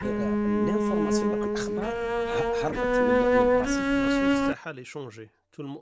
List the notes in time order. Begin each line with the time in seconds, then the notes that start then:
0.01 G#3
1.83 A#3
2.75 B3
3.64 C#4